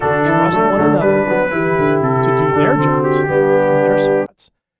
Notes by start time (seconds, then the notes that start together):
0.00 D3 D4 F#4 A4
0.25 E3 E4
0.50 F#3 A3 D4
0.75 D3 F#3
1.00 G3 B4
1.28 F#3 B3
1.50 E3 E4 G4
1.78 D3
2.01 C3 A4
2.53 D3 D4
2.76 C4 F#4
3.02 G4
3.27 G3 B3 D4